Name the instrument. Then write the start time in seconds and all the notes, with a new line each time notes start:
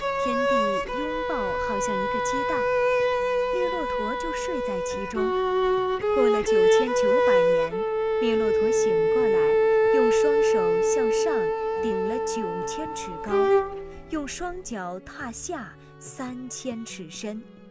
violin
0.00 C#5
0.87 B4
5.14 F#4
6.00 G#4
6.46 A4
6.86 B4
7.70 A4
13.29 G4